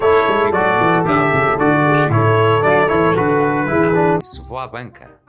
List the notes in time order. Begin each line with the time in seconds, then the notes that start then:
0.00 A3 E4 A4 C#5
0.27 G#3
0.51 F#3 F#4 D5
0.79 E3
1.05 D3 G4 E5
1.32 C#3
1.58 D3 F#4 D5
1.85 G#4
2.09 A2 E4 A4 C#5
2.61 F#3 D4 D5
2.87 E3 E4 C#5
3.15 D3 F#4 B4
3.67 E3 E4 G#4
3.94 D4